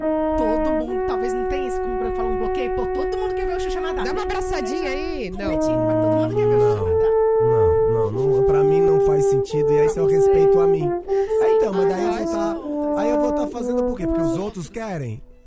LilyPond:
\new Staff \with { instrumentName = "horn" } { \time 4/4 \tempo 4 = 133 dis'2 fis'2~ | fis'1~ | fis'1 | dis'2 gis'4 a'4~ |
a'2 g'2~ | g'4 a'4 g'2 | f'8 g'8 a'4 g'8 f'8 e'4 | d'2 b4 e'4 | }